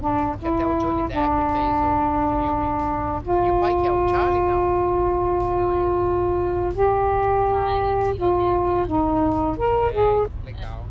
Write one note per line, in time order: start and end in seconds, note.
0.00 0.35 D4
0.39 1.09 E4
1.10 3.22 D4
3.22 6.73 F4
6.73 8.15 G4
8.16 8.86 F4
8.86 9.57 D#4
9.57 9.91 A#4
9.91 10.27 G#4